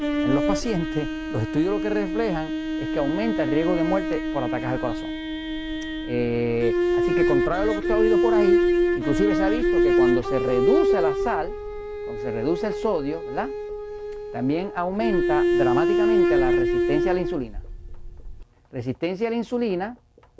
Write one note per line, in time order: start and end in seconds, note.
0.00 0.60 D4
0.63 6.60 D#4
6.60 7.50 F4
7.52 7.82 D#4
7.82 9.01 F4
9.01 9.60 D#4
9.60 10.20 F4
10.23 11.42 G4
11.42 15.00 G#4
15.00 17.40 F4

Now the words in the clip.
en los pacientes, los estudios lo que reflejan es que aumenta el riesgo de muerte por ataques al corazón. Eh, así que contrario a lo que usted ha oído por ahí, inclusive se ha visto que cuando se reduce la sal, cuando se reduce el sodio, ¿verdad? También aumenta dramáticamente la resistencia a la insulina. Resistencia a la insulina